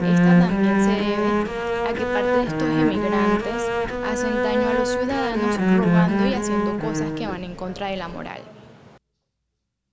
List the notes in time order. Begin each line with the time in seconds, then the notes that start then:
0.00 F3
0.50 G3
1.00 G#3
1.46 A#3
1.98 B3
2.47 D#3
2.94 G#3
3.40 A#3
3.89 B3
5.12 A#3
5.34 G#3
5.58 F#3
5.84 F3
6.08 G3
6.34 G#3
6.79 D#3